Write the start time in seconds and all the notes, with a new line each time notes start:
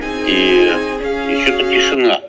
0.00 C4 D#4 G#4 G#5
0.99 C#4 F5
1.46 F#4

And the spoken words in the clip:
И еще-то тишина.